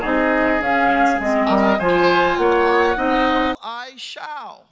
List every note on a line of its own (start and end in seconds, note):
0.00 0.60 C4
0.00 0.60 D#4
0.00 1.47 G#4
0.00 0.61 D#5
0.60 1.19 C#4
0.60 1.20 C#4
0.60 1.20 F5
1.19 1.49 G#3
1.19 1.78 C4
1.19 1.79 D#5
1.48 1.78 G3
1.48 1.78 A#4
1.79 2.38 F3
1.79 2.95 F4
1.79 2.37 C5
1.79 2.37 G#5
2.37 2.96 A#3
2.37 2.97 C#5
2.37 3.54 F#5
2.95 3.55 C4
2.95 3.54 D#4
2.95 3.55 D#5